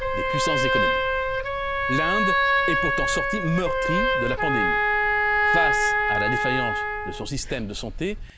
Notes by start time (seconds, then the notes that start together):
0.00 C5
1.43 C#5
3.64 C5
4.37 G#4